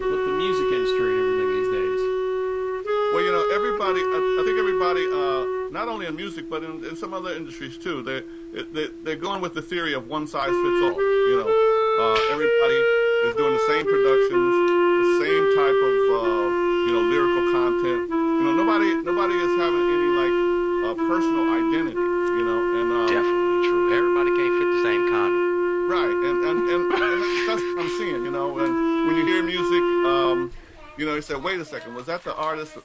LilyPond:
\new Staff \with { instrumentName = "clarinet" } { \time 4/4 \tempo 4 = 63 fis'2. gis'4 | fis'2 e'2~ | e'2. f'8 g'8 | a'4 ais'4 a'8 g'8 f'4 |
g'4 f'2 e'4 | f'2 e'4 f'4~ | f'1~ | f'2 e'4 f'4 | }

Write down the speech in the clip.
With the music industry and everything these days. Well, you know, everybody. I, I think everybody, uh, not only in music but in, in some other industries too, they, they they're going with the theory of one size fits all. You know, uh, everybody is doing the same productions, the same type of uh, you know lyrical content. You know, nobody nobody is having any like uh, personal identity. You know, and um, Definitely true. Everybody can't fit the same condom. Right, and and and, and that's, that's what I'm seeing. You know, and when you hear music, um, you know, you say, "Wait a second, was that the artist?